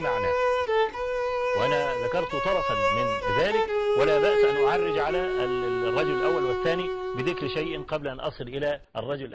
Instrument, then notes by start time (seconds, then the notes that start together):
violin
0.00 B4
0.66 A4
0.93 B4
2.29 C#5
3.21 B4
3.50 A4
3.67 G#4
5.07 F#4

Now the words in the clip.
معناه. وأنا ذكرت طرفا من ذلك ولا بأس أن أعرج على الرجل الأول والثاني بذكر شيء قبل أن أصل إلى الرجل